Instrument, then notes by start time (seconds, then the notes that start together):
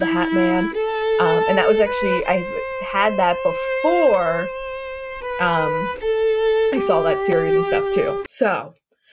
violin
0.00 E4
0.73 A4
1.84 B4
2.23 C5
5.21 B4
6.01 A4
6.75 G4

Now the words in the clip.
the Hat Man. Um, and that was actually I've had that before um I saw that series and stuff too. So